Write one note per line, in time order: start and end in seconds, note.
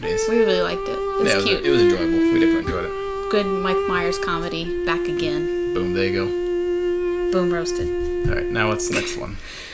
0.02 0.68 A4
0.68 1.63 G4
1.63 1.96 F4
1.98 2.63 E4
2.63 4.60 G4
4.64 9.26 F4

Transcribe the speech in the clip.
days. we really liked it. It was yeah, it was, cute. it was enjoyable. We definitely enjoyed it. Good Mike Myers comedy back again. Boom, there you go. Boom roasted. All right, now what's the next one?